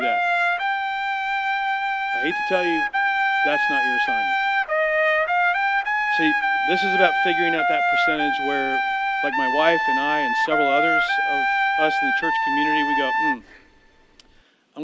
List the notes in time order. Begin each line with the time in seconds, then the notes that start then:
0.00 F5
0.58 G5
2.30 G#5
2.93 G5
3.51 G#5
4.07 G5
4.68 D#5
5.27 F5
5.54 G5
5.84 G#5
6.42 G5
7.57 F5
8.18 G5
9.32 A5
10.50 F5
11.08 G5
12.21 A5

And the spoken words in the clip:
that. I hate to tell you, that's not your assignment. See, this is about figuring out that percentage where, like my wife and I and several others of us in the church community, we go, hmm, I'm